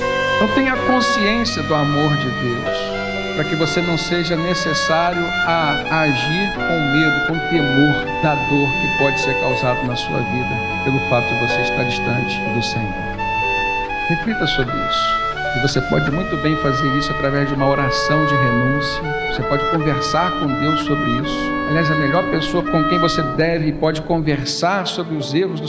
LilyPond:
\new Staff \with { instrumentName = "oboe" } { \time 4/4 \tempo 4 = 82 c''4 cis''4 dis''2 | f''2 cis''4 f''8 fis''8 | gis''4 f''4 fis''4 a''4~ | a''4. gis''2~ gis''8~ |
gis''2 a''4 gis''8 fis''8 | e''4 fis''8 f''8 dis''2 | cis''2 fis''8 e''8 dis''4 | e''8 dis''8 cis''2 dis''4 | }